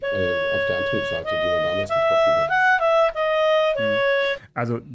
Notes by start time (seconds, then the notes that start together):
0.02 C#5
1.24 D#5
1.88 E5
2.49 F#5
2.79 E5
3.14 D#5
3.75 C#5